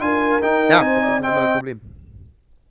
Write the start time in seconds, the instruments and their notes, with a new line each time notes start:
0.00 tuba D4, trombone F4, horn A#4, trumpet G#5
0.41 tuba D#4, trombone D#4, trumpet G5
0.80 tuba C4, horn C5, trumpet G#5
1.02 horn D5
1.21 trombone C4, horn D#5, trumpet G5